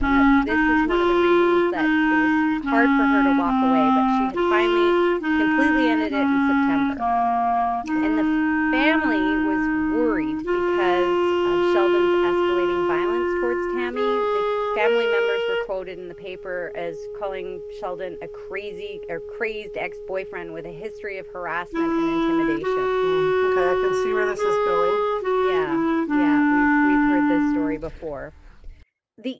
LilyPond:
\new Staff \with { instrumentName = "clarinet" } { \time 4/4 \tempo 4 = 69 cis'8 dis'8 f'4 dis'4 cis'4 | c'4 f'4 dis'4 cis'4 | ais4 dis'2. | f'1 |
gis'4 ais'4 gis'2~ | gis'1~ | gis'4 e'4 fis'2 | gis'4 fis'8 e'8 d'2 | }